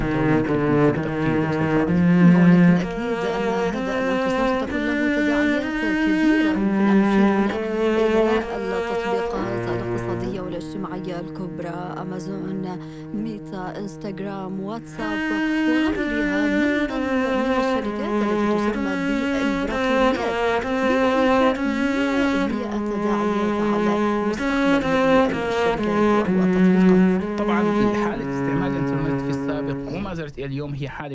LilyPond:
\new Staff \with { instrumentName = "cello" } { \time 4/4 \tempo 4 = 64 dis8 d8 dis4 f4 ais4 | c'4 d'4 dis'4 g4 | a4 ais4 ais,4 dis4~ | dis1 |
dis'4 d'4 c'4 gis4 | cis'4 c'8 ais8 c'4 cis'4 | gis2 cis'8 c'8 ais8 gis8 | fis4 gis4 cis2 | }